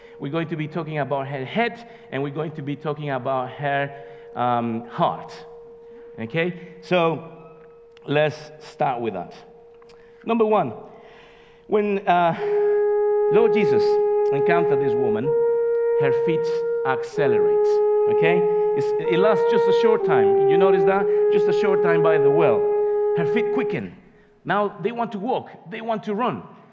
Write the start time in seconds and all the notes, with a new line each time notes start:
0.00 A#4
12.38 G#4
15.23 A#4
17.13 G#4
19.04 A#4
19.99 G4
20.94 G#4